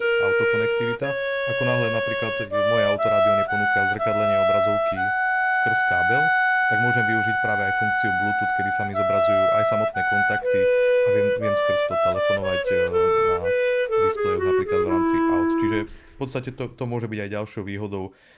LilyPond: \new Staff \with { instrumentName = "clarinet" } { \time 4/4 \tempo 4 = 121 ais'2 cis''2~ | cis''4 d''4 e''4 fis''4 | e''2 fis''2~ | fis''1~ |
fis''2 e''2 | fis''4 b'2 d''4 | e''8 d''8 cis''8 b'8 a'4 b'4 | a'8 gis'8 fis'8 gis'8 e'2 | }